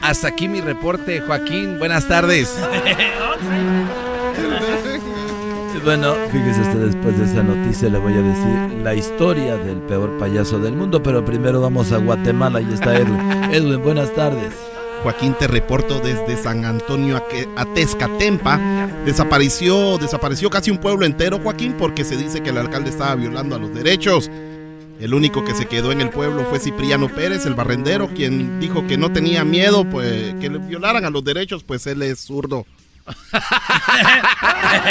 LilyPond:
\new Staff \with { instrumentName = "cello" } { \time 4/4 \tempo 4 = 62 e'4 d'4 cis'8 b8 ais8 fis8 | b8 a8 gis4 a8 g8 fis4 | g4 a4 d2 | fis4 g4 a4 ais4 |
a4 ais4 gis4 g8 dis8 | ais4 dis2.~ | dis2 gis8 ais8 b8 gis8 | cis'8 cis8 fis2. | }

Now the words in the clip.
Hasta aquí mi reporte, Joaquín. Buenas tardes. Bueno, fíjese usted, después de esa noticia le voy a decir la historia del peor payaso del mundo, pero primero vamos a Guatemala, ahí está Edwin. Edwin, buenas tardes. Joaquín, te reporto desde San Antonio a, Tezcatempa. Desapareció, desapareció casi un pueblo entero, Joaquín, porque se dice que el alcalde estaba violando a los derechos. El único que se quedó en el pueblo fue Cipriano Pérez, el barrendero, quien dijo que no tenía miedo pues que le violaran a los derechos, pues él es zurdo.